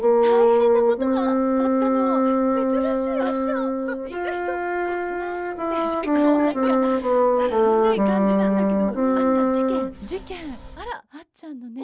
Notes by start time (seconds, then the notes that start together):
0.00 A#3
0.96 C4
4.10 F4
5.56 E4
6.05 D4
6.53 C4
7.01 B3
7.50 A3
7.95 G3
8.94 C4